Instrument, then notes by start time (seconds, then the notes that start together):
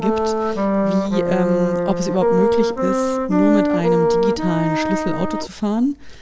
bassoon
0.00 A3
0.55 G3
1.10 F3
2.19 A#3
2.75 C4
3.29 D4
3.82 A#3
4.36 D#4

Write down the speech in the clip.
gibt, wie ähm, ob es überhaupt möglich ist, nur mit einem digitalen Schlüssel Auto zu fahren,